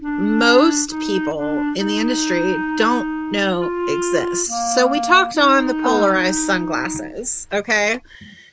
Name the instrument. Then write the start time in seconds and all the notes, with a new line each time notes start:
clarinet
0.00 D4
0.88 D#4
1.35 D4
1.76 D#4
3.58 F4
4.46 A#3
5.34 D#4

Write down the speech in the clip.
most people in the industry don't know exists. So, we talked on the oh. polarized sunglasses, okay?